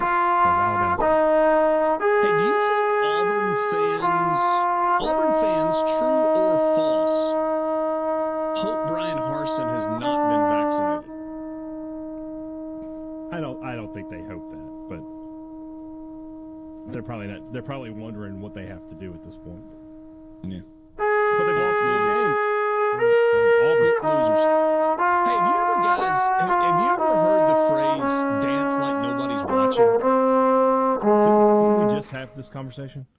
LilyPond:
\new Staff \with { instrumentName = "trombone" } { \time 4/4 \tempo 4 = 60 f'4 dis'4 gis'2 | f'4 dis'2.~ | dis'2 d'4 dis'4~ | dis'1~ |
dis'1~ | dis'4 gis'2 ais'4 | dis'4 f'4 fis'8 f'8 dis'4 | cis'4. c'16 ais16 c'4 gis4 | }